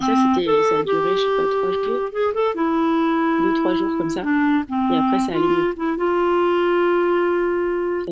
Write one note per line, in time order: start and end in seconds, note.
0.00 0.40 C4
0.44 0.85 A4
0.85 2.12 G4
2.12 2.33 G#4
2.33 2.54 A4
2.54 4.21 E4
4.21 4.64 D4
4.68 5.31 C4
5.31 5.73 F4
5.76 5.97 E4
5.97 8.07 F4